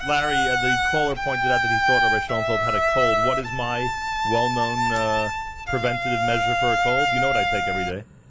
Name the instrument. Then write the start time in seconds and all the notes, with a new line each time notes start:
violin
0.00 F#5
1.16 G5
2.28 E5
3.43 A5
5.66 F5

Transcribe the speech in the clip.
Larry, uh, the caller pointed out that he thought Rabbi Schonfeld had a cold. What is my well-known uh, preventative measure for a cold? You know what I take every day.